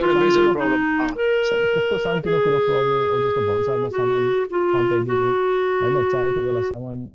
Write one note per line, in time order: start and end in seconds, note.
0.00 0.56 F4
0.57 1.13 D#4
1.14 2.23 A#4
2.23 3.90 G#4
3.90 4.46 F#4
4.50 5.05 F4
5.05 6.74 F#4